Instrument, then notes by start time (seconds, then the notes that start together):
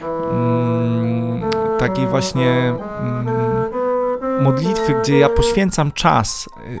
bassoon
0.00 E3
1.40 A3
1.85 F#3
2.33 E3
2.78 G#3
3.24 A3
3.71 B3
4.20 C4
4.62 A3
5.09 A#3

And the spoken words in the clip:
mm, takiej właśnie mm, modlitwy, gdzie ja poświęcam czas